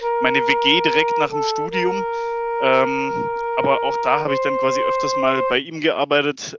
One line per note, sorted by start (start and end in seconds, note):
0.00 1.27 A#4
1.27 1.70 A4
1.70 4.25 A#4
4.25 5.54 C5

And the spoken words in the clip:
meine WG direkt nach dem Studium. Ähm, aber auch da habe ich dann quasi öfters mal bei ihm gearbeitet.